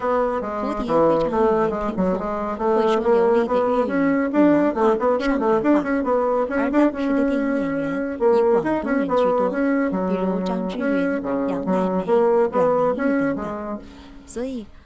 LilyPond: \new Staff \with { instrumentName = "bassoon" } { \time 4/4 \tempo 4 = 139 b4 gis4 e4 a4 | gis8 fis8 gis4 a4 ais4 | b4 cis'4 d'4 a8 b8 | cis'8 a8 d'8 cis'8 b4 cis'8 d'8 |
cis'2. ais4 | dis'8 cis'8 b4 cis'4 fis4~ | fis4 cis'4 cis4 fis4 | ais4 b4 cis'4 gis4 | }